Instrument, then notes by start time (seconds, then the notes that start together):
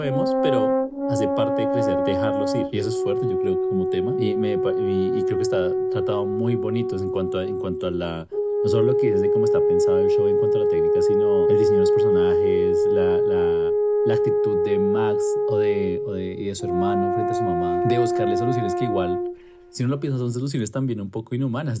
horn
0.00 C4
0.89 C#4
2.71 F#4
8.31 G#4
16.58 F4